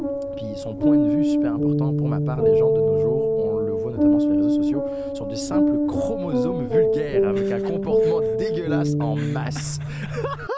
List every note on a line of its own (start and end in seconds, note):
0.00 0.79 C#4
0.80 1.56 D4
1.56 2.35 D3
2.37 3.95 A3
3.97 4.71 D4
4.71 5.50 C#4
5.51 5.91 D4
5.94 6.31 C#4
6.31 6.69 B3
6.69 7.09 A3
7.12 7.87 G3
7.87 8.64 A3
8.64 9.43 D3